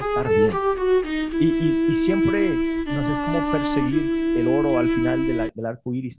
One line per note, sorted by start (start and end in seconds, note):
0.00 0.25 G#4
0.25 0.51 A4
0.52 0.77 G4
0.77 1.03 F#4
1.03 1.29 D#4
1.31 2.86 E4
2.86 3.91 D4
3.92 5.49 E4